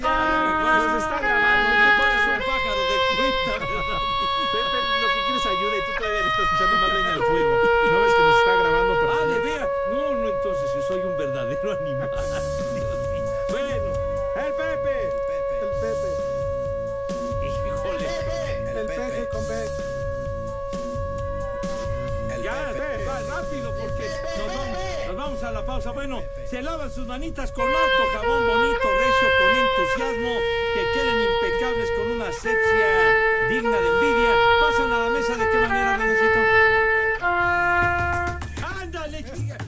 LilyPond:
\new Staff \with { instrumentName = "oboe" } { \time 4/4 \tempo 4 = 50 dis'4 gis'4 c''4 cis''4~ | cis''4 dis''4 ais'2 | cis''1~ | cis''1~ |
cis''1~ | cis''2. c''8 ais'8 | c''4 ais'2 a'4 | ais'4. a'16 g'16 a'4 f'4 | }